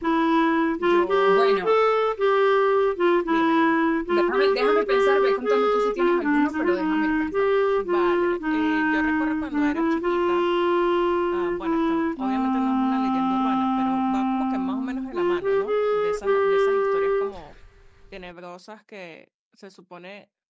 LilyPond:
\new Staff \with { instrumentName = "clarinet" } { \time 4/4 \tempo 4 = 111 e'4. f'8 g'4 a'4 | g'4. f'8 e'4. f'8 | g'8 gis'8 g'4 gis'4 f'8 d'8 | dis'16 f'16 dis'4 g'4 f'4 dis'8~ |
dis'4. d'8 e'8 f'4.~ | f'4. e'4 c'4.~ | c'1 | f'8 g'8 gis'4 g'2 | }